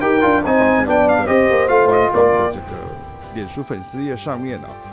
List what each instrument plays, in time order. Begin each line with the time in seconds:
0.00 tuba D#4, trombone G4, horn A#4, trumpet G5
0.21 tuba D4, trombone F4
0.45 tuba C4, trombone D#4, horn C5, trumpet G#5
0.84 tuba B3, trombone D4, horn D5, trumpet G5
1.08 trumpet F5
1.25 tuba C4, trombone G4, horn C5, trumpet D#5
1.50 tuba A#3
1.67 tuba A3, trombone F4, trumpet F5
1.91 trumpet D#5
2.13 tuba A#3, horn A#4, trumpet D5